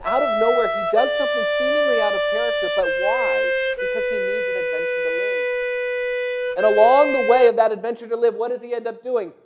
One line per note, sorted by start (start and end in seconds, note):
0.04 0.95 E5
0.95 2.82 D5
2.82 3.75 C5
3.77 6.56 B4
6.56 7.49 C5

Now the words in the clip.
Out of nowhere, he does something seemingly out of character, but why? Because he needs an adventure to live. And along the way of that adventure to live, what does he end up doing?